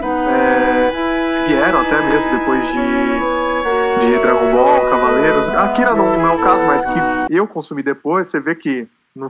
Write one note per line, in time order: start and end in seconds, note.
0.00 0.91 B3
0.00 0.91 D#4
0.00 2.73 B4
0.00 0.90 F#5
0.90 3.64 E4
0.90 1.80 E4
0.90 3.62 G#5
1.80 2.71 D#4
2.74 3.18 C#4
2.74 4.55 C#5
3.18 3.63 B3
3.63 4.54 A#3
3.63 5.46 F#4
3.63 4.08 F#5
4.12 4.55 E5
4.55 5.01 B3
4.55 5.92 B4
4.55 5.45 D#5
5.01 5.45 A3
5.45 5.90 G#3
5.45 5.91 B3
5.45 6.36 E5
5.90 6.35 E3
5.90 6.82 E4
5.90 6.17 A4
6.17 6.36 G#4
6.36 6.83 B3
6.36 6.81 A4
6.36 7.27 F#5
6.83 7.27 B2
6.83 7.27 D#4
6.83 7.27 F#4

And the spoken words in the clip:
é, que vieram até mesmo depois de, de Dragon Ball, Cavaleiros. Akira não, não é o caso, mas que eu consumi depois, você vê que não